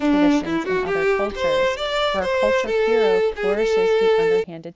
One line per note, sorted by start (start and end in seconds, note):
0.00 0.43 D4
0.44 0.65 E4
0.65 0.86 F#4
0.86 1.31 G4
1.35 1.76 C5
1.76 2.21 D5
2.22 2.66 C5
2.66 3.32 A4
3.36 3.57 G#4
3.57 4.44 A4